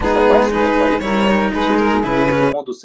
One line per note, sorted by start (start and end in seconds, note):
0.00 1.00 G#3
0.00 0.49 B3
0.00 0.50 D#4
0.00 0.52 G#4
0.49 1.00 D#4
0.49 1.02 G#4
0.49 0.99 B4
0.99 1.51 G3
0.99 1.26 E4
0.99 1.52 A#4
0.99 1.50 C#5
1.27 2.03 D#4
1.52 2.03 G#3
1.52 2.53 G#4
1.52 1.77 B4
1.77 2.02 A#4
2.03 2.53 C#3
2.03 2.28 E4
2.03 2.53 B4
2.31 2.53 C#4